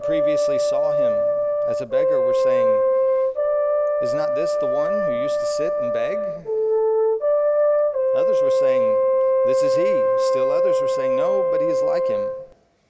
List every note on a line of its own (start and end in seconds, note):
0.00 1.90 D5
1.90 3.35 C5
3.35 6.39 D5
6.45 7.20 A4
7.20 7.93 D5
7.93 12.49 C5